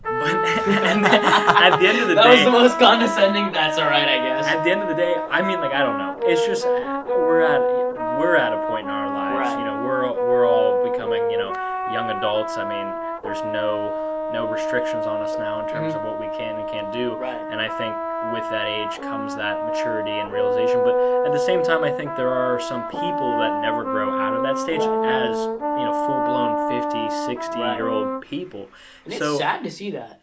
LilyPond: \new Staff \with { instrumentName = "trombone" } { \time 4/4 \tempo 4 = 68 a'4 gis'4. fis'8 e'4 | dis'2 e'8 cis'8 ais8 b16 cis'16 | b4 dis'4 cis'4. b8~ | b8 ais8 fis'4 e'4 dis'4~ |
dis'1 | e'4. cis'8 dis'4 b4~ | b4 e'4 d'4 c'4 | a4 d'2 e'8 c'8 | }